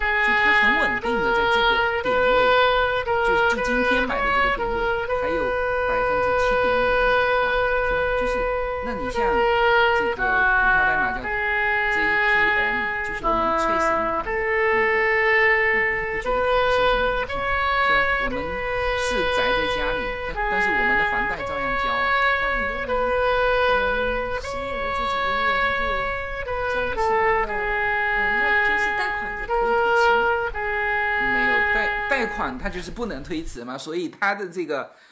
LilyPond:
\new Staff \with { instrumentName = "oboe" } { \time 4/4 \tempo 4 = 59 gis'4 ais'4 b'4 ais'8 b'8 | cis''8 ais'8 b'2.~ | b'4 ais'4 fis'4 gis'4~ | gis'4 e'4 a'2 |
b'4 cis''4 b'2 | gis'4 cis''4. b'4. | cis''2 b'8 a'8 gis'4~ | gis'4 ais'4 gis'2 | }